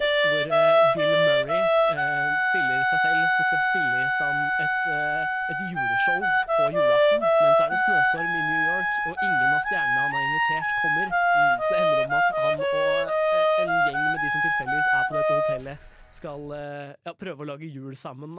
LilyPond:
\new Staff \with { instrumentName = "clarinet" } { \time 4/4 \tempo 4 = 123 d''4 e''4 d''4 e''4 | fis''1~ | fis''2.~ fis''8. g''16~ | g''8. fis''8 e''8 d''4 e''4 fis''16~ |
fis''8. gis''2 fis''4 gis''16~ | gis''8. ais''4 gis''4 f''4 dis''16~ | dis''8. f''8 dis''8 cis''4 dis''4~ dis''16 | f''8 fis''8 gis''4 fis''4 dis''4 | }